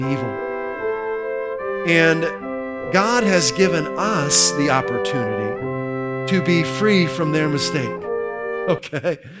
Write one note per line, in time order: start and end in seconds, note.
0.00 0.37 C4
0.00 1.59 E4
0.00 0.78 G4
0.00 1.58 C5
0.37 0.77 B3
0.78 1.60 A3
0.78 1.18 A4
1.20 1.99 C5
1.58 2.40 G3
1.58 3.19 G4
1.58 2.38 D5
1.99 2.39 B4
2.40 2.80 C4
2.40 4.00 C5
2.40 4.01 E5
2.82 3.17 B3
3.17 3.57 A3
3.17 4.79 C4
3.62 4.01 G3
4.01 4.79 F3
4.01 4.80 A4
4.01 5.55 D5
4.79 5.59 G3
4.79 5.61 B3
4.79 7.20 G4
5.55 7.19 C3
5.55 7.15 E5
5.62 8.00 C4
7.18 7.99 F3
7.18 8.40 G#4
7.18 7.98 C5
8.00 8.78 A#3
8.00 8.78 D5
8.40 8.78 G4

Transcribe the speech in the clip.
evil. And God has given us the opportunity to be free from their mistake, okay?